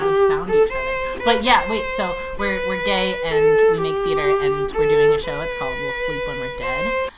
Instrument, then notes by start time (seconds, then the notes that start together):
viola
0.00 G4
0.48 A4
0.69 C5
1.19 B4
1.43 C5
2.38 B4
3.30 A4
3.77 G4
4.74 A4
5.22 B4
6.61 C5